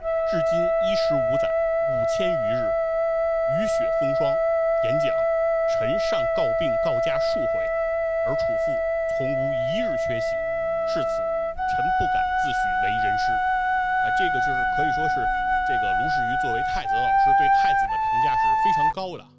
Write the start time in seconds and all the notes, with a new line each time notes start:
0.00 E5
11.55 F#5
16.82 G5
17.87 A5